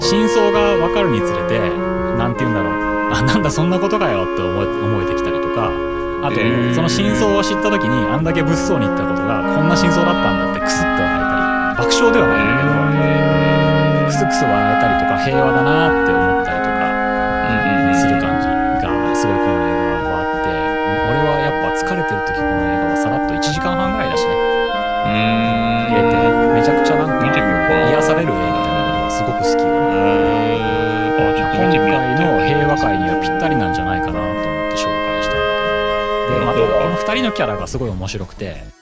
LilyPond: <<
  \new Staff \with { instrumentName = "flute" } { \time 4/4 \tempo 4 = 51 cis''2 c''4 cis''4~ | cis''2 c''4 cis''4 | dis''2 cis''4 dis''4 | f''4 fis''2 f''8 fis''8 |
gis''4 g''2.~ | g''4 f''2 dis''4 | f''2 g''2~ | g''4 dis''2. | }
  \new Staff \with { instrumentName = "oboe" } { \time 4/4 ais'4 gis'2.~ | gis'1 | ais'4 gis'8 fis'8 f'4 ais'4 | gis'4 fis'4 gis'2 |
ais'1 | c''2 ais'8 gis'8 g'4 | c''4 ais'2.~ | ais'4 c''2. | }
  \new Staff \with { instrumentName = "clarinet" } { \time 4/4 f'2 dis'4 f'4~ | f'2 dis'4 cis'4~ | cis'4 c'4 cis'2 | c'4 cis'4 gis4 cis'8 dis'8 |
f'4 dis'2.~ | dis'2 d'4 dis'4~ | dis'4 d'4 dis'2~ | dis'2 gis'2 | }
  \new Staff \with { instrumentName = "bassoon" } { \time 4/4 ais4 f8 fis8 gis4 cis4~ | cis2 gis4 f4 | g4 gis4 ais8 gis8 fis4 | gis4 ais4 c'4 cis'4 |
d'4 dis'2 d'4 | c'8 ais8 gis4 ais4 c'8 ais8 | gis4 ais4 dis2~ | dis4 gis2. | }
>>